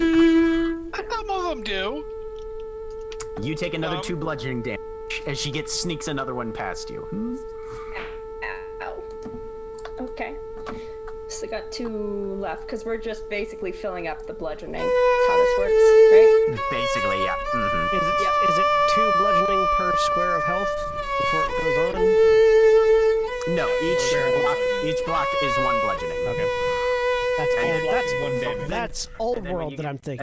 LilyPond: \new Staff \with { instrumentName = "viola" } { \time 4/4 \tempo 4 = 67 e'4 a'2.~ | a'1~ | a'1~ | a'1~ |
a'8 b'4 a'4 cis''4 d''8~ | d''2.~ d''8 cis''8 | b'8 a'4. b'2 | cis''4 b'2. | }